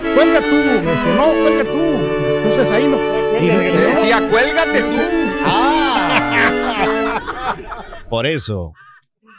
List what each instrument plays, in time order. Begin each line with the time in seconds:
0.00 cello C#4, viola E4, violin A4 E5
0.40 cello D4, viola D4, violin F#5
0.61 viola C#4
0.82 cello G#3, viola B3, violin B4 E5
1.03 violin D5
1.21 cello A3, viola E4, violin A4 C#5
1.64 cello D3, viola F#4, violin D5
3.47 cello A3, viola C#4, violin E5
4.28 cello D4, viola D4, violin F#5
4.93 violin G5
5.08 cello C#4, viola E4, violin A5
5.30 viola D4
5.52 viola E4
5.74 violin G5
5.92 viola D4, cello D4, violin F5
6.32 viola B3, violin G#4
6.74 cello A3, viola C#4, violin A4 E5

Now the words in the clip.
Cuelga tú, me decía, no, cuelga tú. Entonces ahí no. Ya cuelga, y- Le decía, cuélgate tú. Ah. Por eso.